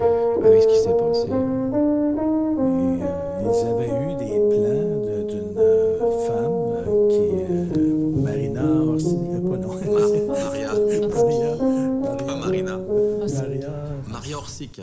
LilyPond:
\new Staff \with { instrumentName = "tuba" } { \time 4/4 \tempo 4 = 140 ais4 a4 ais4 c'4 | d'4 dis'4 c'4 cis'4 | ais4 cis'4 gis2~ | gis4 a4 ais2 |
gis4 fis8 f8 dis4 cis4 | dis4 f4 fis4 gis4 | cis'4 gis4 ais4 c'4 | cis'4 fis4 gis4 cis4 | }